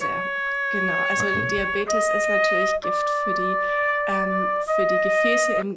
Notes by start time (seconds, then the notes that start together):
0.00 C#5
1.86 D#5
2.82 D5
4.67 D#5